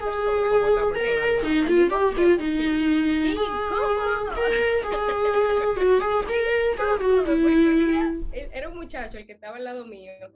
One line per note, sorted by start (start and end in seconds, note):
0.00 0.95 G#4
0.95 1.43 A#4
1.43 1.67 D#4
1.67 1.90 F4
1.90 2.14 G4
2.17 2.39 F4
2.39 3.35 D#4
3.35 4.32 G#4
4.36 4.83 A#4
4.83 5.76 G#4
5.76 6.00 F#4
6.00 6.24 G#4
6.28 6.77 A#4
6.77 7.00 G#4
7.00 7.24 F#4
7.25 8.22 E4